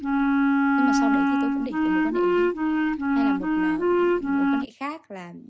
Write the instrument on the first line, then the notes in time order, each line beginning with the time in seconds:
clarinet
0.00 C#4
1.69 D#4
2.10 F4
2.53 D#4
2.97 C#4
3.38 D#4
3.77 F4
4.20 C#4